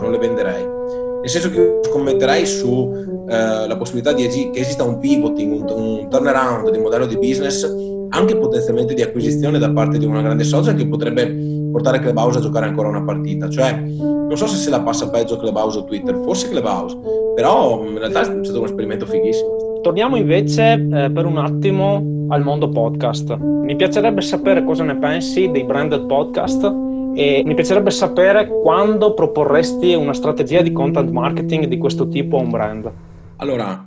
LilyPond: \new Staff \with { instrumentName = "tuba" } { \time 4/4 \tempo 4 = 59 b4. a8 g4 fis4 | b8 cis'8 d'8 cis'8 b8 a8 g4 | a4 d2.~ | d4.~ d16 d'4 cis'4 b16~ |
b8. a4 g4 a4 d16~ | d2. d'4 | c'4 b4 c'4 b4 | a4 b4 e2 | }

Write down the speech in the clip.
non le venderei. Nel senso che scommetterei sulla eh, possibilità di, che esista un pivoting, un, un turnaround del modello di business, anche potenzialmente di acquisizione da parte di una grande social che potrebbe portare Clubhouse a giocare ancora una partita. Cioè, non so se se la passa peggio Clubhouse o Twitter, forse Clubhouse, però in realtà è stato un esperimento fighissimo. Torniamo invece eh, per un attimo al mondo podcast. Mi piacerebbe sapere cosa ne pensi dei branded podcast e mi piacerebbe sapere quando proporresti una strategia di content marketing di questo tipo a un brand. Allora,